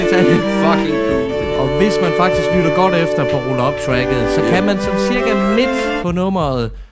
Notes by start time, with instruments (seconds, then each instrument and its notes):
0.00 cello D4, viola F4, violin A4 D5
0.40 cello G3, viola E4, violin A#4
0.86 cello A3, violin A4 C#5
1.29 cello D3, viola F#4, violin D5
3.89 cello B3, viola D4, violin G4
4.74 cello G3, viola G4, violin B4
5.17 cello C4, violin C5 E5
5.42 cello A#3
5.61 cello A3, viola C4, violin F5
5.83 viola D4